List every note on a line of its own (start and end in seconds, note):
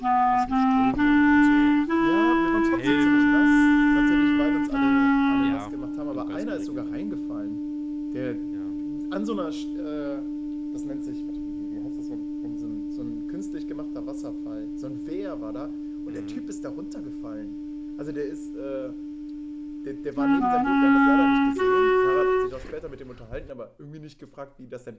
0.00 0.47 B3
0.48 0.95 C4
0.95 1.87 D4
1.87 2.80 E4
2.83 4.69 D4
4.69 5.60 C#4
5.60 20.13 D4
20.16 20.39 C#4
20.39 20.62 B3
20.62 21.55 C#4
21.55 22.49 F#4